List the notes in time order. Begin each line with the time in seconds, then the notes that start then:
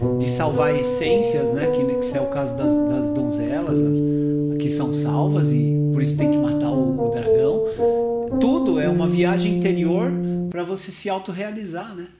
0.00 B2
0.53 B3
1.06 A#3
1.61 B3
2.11 C#4
2.60 D4
3.67 D3
6.18 D4
6.71 C4
6.98 A#3
7.23 A3
7.78 A#3
8.31 C4
8.81 F3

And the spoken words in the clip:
De salvar essências, né? Que, que é o caso das, das donzelas, as, que são salvas e por isso tem que matar o, o dragão. Tudo é uma viagem interior para você se autorrealizar, né?